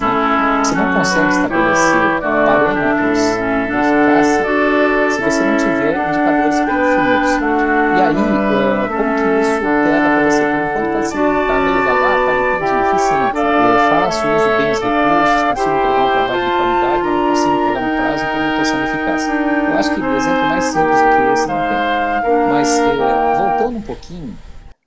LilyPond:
<<
  \new Staff \with { instrumentName = "flute" } { \time 4/4 \tempo 4 = 81 a'4. b'8 cis''4 d''8. e''16~ | e''4 fis''4 d''4 e''4 | fis''4 g''4 fis''4 e''4~ | e''4 fis''2 a''4~ |
a''4 g''4 f''4 e''4 | f''4 g''4 a''4 ais''4 | g''2. gis''4 | g''4 f''2 g''4 | }
  \new Staff \with { instrumentName = "oboe" } { \time 4/4 e'4 fis'4 g'4 fis'8. g'16 | a'1~ | a'4 b'4 fis'4 b'4 | a'2. d''4~ |
d''4. cis''8 d''4 cis''4 | d''4 c''2 ais'4~ | ais'2. c''4 | g'4 c''4 ais'2 | }
  \new Staff \with { instrumentName = "clarinet" } { \time 4/4 cis'4. d'8 e'4 a8 d'8~ | d'8 cis'8 d'4 fis'4 e'4 | d'1 | cis'4 d'4. e'8 fis'4~ |
fis'4 g'4 a'2~ | a'4 g'4 f'2 | dis'1~ | dis'2 d'4 ais4 | }
  \new Staff \with { instrumentName = "bassoon" } { \time 4/4 a8 gis8 fis4 e4 d4 | a,4 d4 d'4 cis'4 | d'4 b4 a4 g4 | a4 d2 d'8 cis'8 |
b4 e'4 d'4 a4 | d'4 e'4 f'4 d'4 | dis'2 d'4 c'4 | ais4 gis4 ais4 dis4 | }
>>